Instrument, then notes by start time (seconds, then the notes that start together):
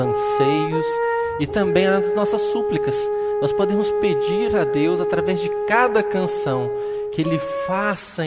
horn
0.01 G#4
0.71 A#4
1.47 G#4
7.22 C#5